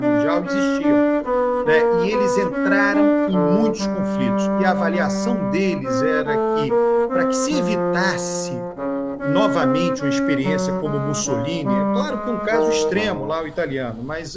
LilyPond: \new Staff \with { instrumentName = "bassoon" } { \time 4/4 \tempo 4 = 144 d'4 cis'4 d'4 b4 | ais4 b4 cis'4 d'4 | d4 g2.~ | g2 c'4 a4 |
ais4 c'4 f2~ | f4 cis4 cis'4 c'4 | cis'4 fis4 gis4 cis4 | g4 gis4 dis4 gis,4 | }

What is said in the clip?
Mundial, existiam. Né, e eles entraram em muitos conflitos. E a avaliação deles era que, para que se evitasse novamente uma experiência como Mussolini, é claro que é um caso extremo lá, o italiano, mas